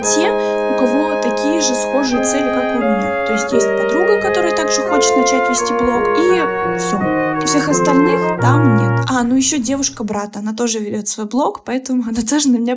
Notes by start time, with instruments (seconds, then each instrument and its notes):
0.00 tuba G#3, trombone D#4, horn C5, trumpet G#5
2.09 tuba C4, trombone G#4, horn D#5, trumpet G5
2.78 tuba C#4, horn C#5, trumpet F5
3.51 tuba G3, trombone A#4, trumpet D#5
4.21 tuba G#3, trombone G#4, horn C5
4.85 tuba A3, trombone F4, trumpet F5
5.57 tuba A#3, horn A#4, trumpet C#5
5.94 tuba G#3
6.28 tuba F#3, trombone F#4
6.64 tuba F3
6.99 tuba D#3, horn C5, trumpet D#5
7.34 horn A#4, trumpet C#5
7.68 tuba F3, trombone C4, horn A4, trumpet C5
8.06 trombone C#4
8.20 trombone D#4
8.37 tuba A#2, trombone C#4, horn F4, trumpet A#4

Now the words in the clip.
те, у кого такие же схожие цели, как и у меня. То есть есть подруга, которая также хочет начать вести блог, и все. Всех остальных там нет. А, ну еще девушка брата, она тоже ведет свой блог, поэтому она тоже на меня